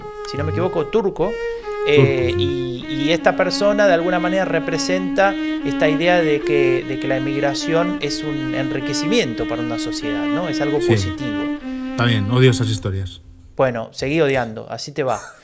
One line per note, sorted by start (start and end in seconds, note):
0.00 1.19 G#4
1.22 1.62 A#4
1.62 1.97 G#4
1.97 2.77 F4
2.82 3.19 D#4
3.19 3.99 C#4
3.99 4.39 D#4
4.40 5.20 C#4
5.21 5.60 D#4
5.60 5.99 C#4
5.99 6.39 D#4
6.41 6.81 F4
6.81 7.59 D#4
7.59 7.99 D4
8.03 8.79 D#4
8.79 9.19 D4
9.21 10.01 D#4
10.01 10.41 D4
10.41 10.77 D#4
10.77 10.97 F4
10.98 11.18 D#4
11.18 11.58 D4
11.61 12.81 C4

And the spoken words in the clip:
si no me equivoco, turco. Eh, y, esta persona de alguna manera representa esta idea de que, de que, la inmigración es un enriquecimiento para una sociedad, ¿no? Es algo positivo. Está bien, odio esas historias. Bueno, seguí odiando, así te va.